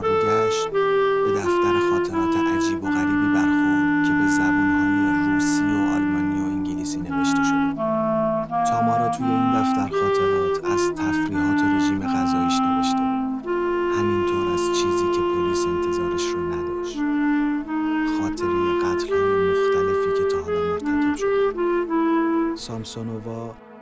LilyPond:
\new Staff \with { instrumentName = "clarinet" } { \time 4/4 \tempo 4 = 85 a'4 g'4 f'4 e'4 | d'1~ | d'2 cis'4 a4 | ais4 c'4 g'4 f'8 dis'8 |
d'4 c'2 f'4~ | f'1 | d'4 dis'4 f'4 g'4~ | g'4 gis'8 d'8 g'8 f'8 e'4 | }